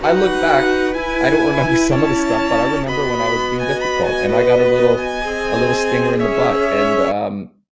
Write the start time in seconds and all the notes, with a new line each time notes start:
0.00 D#4 F#4 B4 F#5
0.93 E4 G#5
1.90 C#4 C#5 A5
2.86 B3 F#4 D#5 B5
3.59 G#5
3.80 B5
4.04 G#5
4.29 B4
4.97 G#5
5.21 C4 G#4
6.19 C#4 C#5 E5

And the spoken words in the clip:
I look back. I don't remember some of the stuff, but I remember when I was being difficult, and I got a little, a little stinger in the butt, and um,